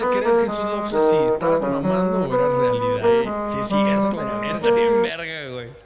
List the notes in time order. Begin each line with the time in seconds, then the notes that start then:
0.00 B3
0.23 A#3
0.47 G#3
0.91 D#3
1.40 E3
1.60 C#3
1.82 F#3
2.29 B3
3.01 A#3
3.24 G#3
3.69 G3
4.14 G#3
4.61 A#3